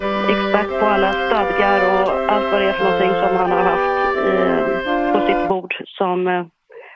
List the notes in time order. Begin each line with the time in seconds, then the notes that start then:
0.00 G3 G4 B4 D5
0.68 C4 C5 E5
1.05 F5
1.36 B3 D5
2.06 C4 C5 E5
2.77 F3 A4 F5
3.43 B3 G4 D5 G5
4.13 C4 E5
4.47 C5
4.84 D4 F4 F5
5.13 B4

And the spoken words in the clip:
expert på alla stadgar och allt vad det är för någonting som han har haft eh, på sitt bord som eh,